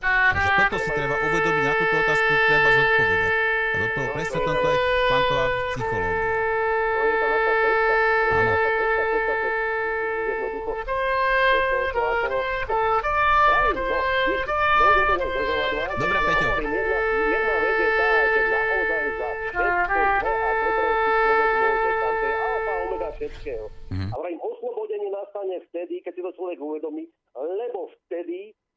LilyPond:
\new Staff \with { instrumentName = "oboe" } { \time 4/4 \tempo 4 = 83 fis'8 g'8 a'2.~ | a'2 b'2 | a'1~ | a'2. c''4~ |
c''8 ais'8 c''8 a'8 d''4 c''4 | d''4 c''4 d''4 a'4~ | a'2. f'8 g'8 | a'1 | }